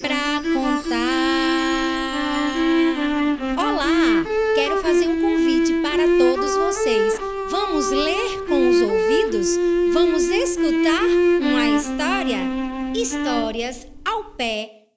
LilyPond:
\new Staff \with { instrumentName = "viola" } { \time 4/4 \tempo 4 = 142 c'8 d'8 e'8 d'8 e'2~ | e'4 d'4 e'4 d'4 | c'8 d'8 e'4 a'4 g'8 f'8 | e'2 f'4 g'4 |
a'4 g'2. | f'4 a'4 f'2~ | f'4 e'4 f'4 d'4 | c'2. d'4 | }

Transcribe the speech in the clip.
contar. Olá, quero fazer um convite para todos vocês. Vamos ler com os ouvidos? Vamos escutar uma história? Histórias ao pé